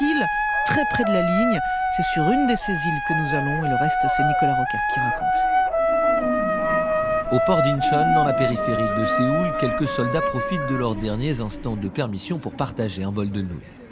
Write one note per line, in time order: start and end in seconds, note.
0.00 1.03 G#5
1.03 1.54 E5
1.54 2.57 F#5
2.60 3.61 G#5
3.61 4.64 F#5
4.64 5.16 G#5
5.18 5.70 F#5
5.70 6.20 E5
6.20 7.23 D#5
7.24 7.76 E5
7.77 8.26 F#5
8.26 8.52 E5
8.53 9.82 D#5
9.83 10.86 C#5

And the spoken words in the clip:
îles très près de la ligne. C'est sur une de ces îles que nous allons et le reste c'est Nicolas Roca qui raconte. Au port d'Incheon, dans la périphérie de Séoul, quelques soldats profitent de leurs derniers instants de permission pour partager un bol de nouilles.